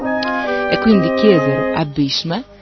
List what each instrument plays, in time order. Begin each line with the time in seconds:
0.00 tuba C4, trombone D#4, horn D#5, trumpet G#5
0.23 trombone F4
0.42 tuba B3, trombone G4, horn D5, trumpet G5
0.89 tuba C4, horn C5, trumpet D#5
1.35 trombone G#4